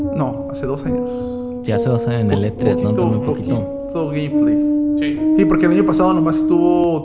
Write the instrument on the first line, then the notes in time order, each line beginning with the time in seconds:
tuba
0.00 C#4
0.85 B3
1.70 A#3
2.59 B3
3.45 C#4
4.30 D4
5.17 D#4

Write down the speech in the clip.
no, hace dos años. Sí, hace dos años en el Po- E3, ¿no? Tomé un poquito. poquito gameplay. Sí. Sí, porque el año pasado nomás estuvo